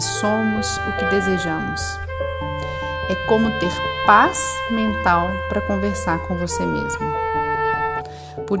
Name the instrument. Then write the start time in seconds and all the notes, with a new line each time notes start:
oboe
0.01 G4
2.07 C5
6.48 A#4
6.99 A4